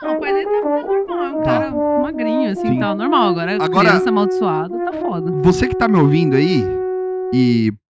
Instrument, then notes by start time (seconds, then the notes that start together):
horn
0.02 D#4
0.25 G4
0.44 G#4
0.63 D4
0.86 G4
1.09 F4
1.30 D#4
1.70 D4
2.11 D#4
2.55 F4
2.75 D#4
2.97 F4
3.40 F#4
4.69 F4
4.90 D#4
5.00 F4
5.11 F#4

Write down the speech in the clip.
Não, o pai dele tá, tá normal, é um Tá. cara magrinho, assim, Sim. tá normal. Agora, a Agora- criança amaldiçoada tá foda. Você que tá me ouvindo aí, e